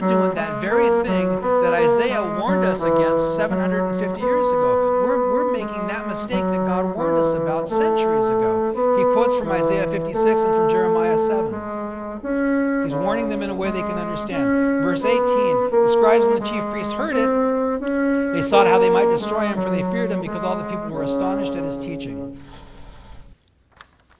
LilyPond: \new Staff \with { instrumentName = "bassoon" } { \time 4/4 \tempo 4 = 86 fis8 gis8 ais8 fis8 b8 ais8 gis8 fis8 | e4 fis4 b2 | gis4 fis4 e4 a4~ | a8 b4 e4 a4.~ |
a8 gis4 cis'4 cis4 gis8~ | gis8 cis'4 b4 ais4 gis8~ | gis8 c'4 cis'4 ais4 gis8 | fis4 gis4 cis2 | }